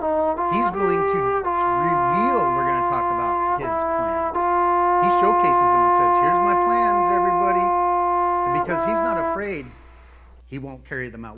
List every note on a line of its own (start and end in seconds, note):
0.00 0.36 D#4
0.36 0.72 F4
0.73 1.44 G4
1.44 3.61 F4
3.62 4.33 E4
4.33 8.67 F4
8.68 9.40 E4